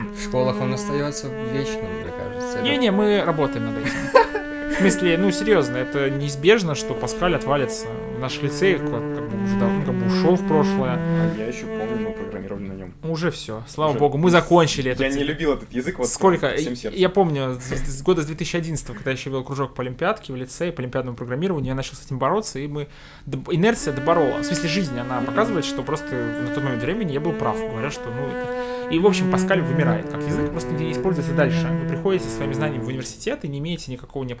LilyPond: \new Staff \with { instrumentName = "cello" } { \time 4/4 \tempo 4 = 58 gis4 a4 b4 cis'4 | d'2 a2 | d4 g8 fis8 g8 e8 a4 | d1~ |
d1~ | d2. d'4 | cis'4 d'4 a4 b4 | fis8 e8 d8 b,8 e4 a,4 | }